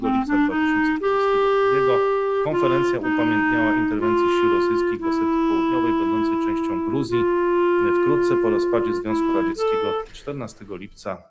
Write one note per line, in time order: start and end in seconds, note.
0.00 0.25 C4
0.25 0.49 D4
0.49 0.98 D#4
1.00 2.48 G4
2.49 2.99 F4
2.99 3.98 D#4
3.98 4.97 F4
4.99 7.08 E4
7.08 9.05 F4
9.05 9.54 E4
9.55 10.05 A4